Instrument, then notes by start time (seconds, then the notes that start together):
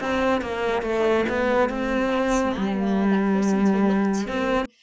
cello
0.00 C4
0.41 A#3
0.82 A3
1.29 B3
1.69 C4
2.56 G3
4.27 C4